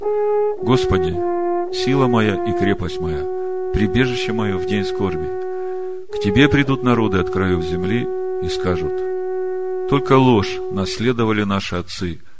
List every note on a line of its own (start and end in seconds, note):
0.01 0.57 G#4
0.57 1.11 F#4
1.11 1.67 F4
1.67 2.22 F#4
2.22 2.78 F4
2.79 6.09 F#4
6.09 6.64 G#4
6.67 11.11 F#4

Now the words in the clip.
Господи, сила моя и крепость моя– прибежище мое в день скорби. К тебе придут народы от краев земли и скажут, только ложь наследовали наши отцы,